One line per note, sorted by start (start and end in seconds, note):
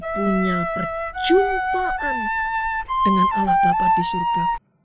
0.01 1.13 E5
1.13 1.97 F#5
1.97 2.83 A5
2.88 3.30 C6
3.30 3.45 A5
3.46 3.72 G5
3.72 3.99 A5
3.99 4.57 A#5